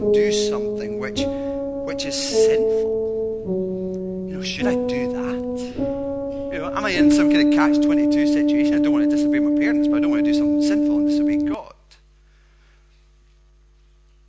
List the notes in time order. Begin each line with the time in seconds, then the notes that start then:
0.00 G#3
1.16 C#4
2.31 A3
3.45 F#3
4.59 B3
5.77 C#4
6.95 D4